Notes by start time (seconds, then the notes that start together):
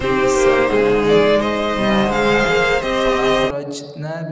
0.00 C4 D#4 G4 C5
0.34 A#3
0.70 G#3 G#4
1.07 D5
1.39 C5 D#5
1.76 G3
2.08 G#3 G#4 F5
2.48 A#3
2.81 C4 G4 D#5